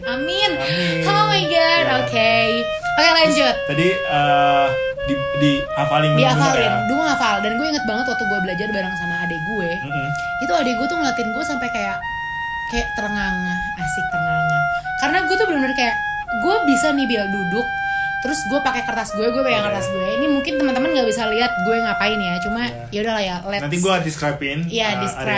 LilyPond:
\new Staff \with { instrumentName = "clarinet" } { \time 4/4 \tempo 4 = 85 c''2 d''4 dis''4 | f''8 dis''8 cis''4 c''4 cis''4 | dis''4 f''2 fis''4 | gis''2 f''2~ |
f''4 ais''4 gis''4. fis''8 | f''4 fis''4 gis''4 f''4 | g''2. dis''4 | cis''4 c''4 f''2 | }